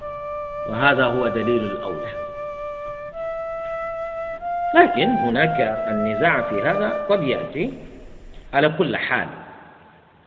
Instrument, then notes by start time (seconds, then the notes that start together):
flute
0.00 D5
3.12 E5
4.38 F5
4.99 G5
5.34 F5
5.65 E5
6.28 D5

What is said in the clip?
وهذا هو دليل الأولى. لكن هناك النزاع في هذا قد يأتي على كل حال.